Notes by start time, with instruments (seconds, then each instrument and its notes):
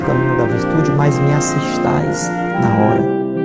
0.00 double bass C4, clarinet D#4, trumpet G4, flute C5
0.49 double bass A#3, clarinet D4, flute D5
1.00 double bass G#3, clarinet C4, trumpet C5, flute D#5
2.00 clarinet D4, trumpet A#4, flute F5
2.50 double bass G3, clarinet E4, flute G5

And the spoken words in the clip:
caminho da virtude, mas me assistais na hora